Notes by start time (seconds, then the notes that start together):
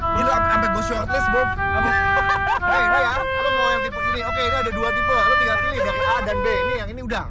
0.00 E4
1.07 F#4
1.56 G4
2.60 F4
3.13 C5
3.91 D5
4.17 E5
4.71 D5
5.74 C5
6.29 B4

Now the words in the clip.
Gila sampai sampai gue shortlist, Bob. Apa? Hei, ini ya, lo mau yang tipe ini. Oke, ini ada dua tipe. Lo tinggal pilih dari A dan B. Ini yang ini udah.